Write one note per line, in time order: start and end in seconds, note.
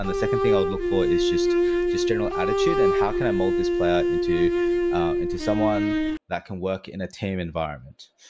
0.04 0.79 G4
0.79 2.31 F4
2.31 3.08 G4
3.09 5.39 F4
5.39 6.16 D#4